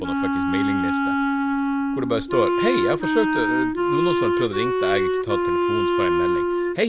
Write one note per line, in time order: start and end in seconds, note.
0.00 2.25 C#4
2.28 2.99 F4
2.99 3.74 D#4
3.74 4.49 F4
4.49 5.24 F#4
5.25 6.75 F4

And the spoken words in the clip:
på noen fuckings mailingliste. Hvor det bare står Hei, jeg har forsøkt å Det var noen som hadde prøvd å ringe deg, jeg har ikke tatt telefonen, så får jeg en melding. Hei,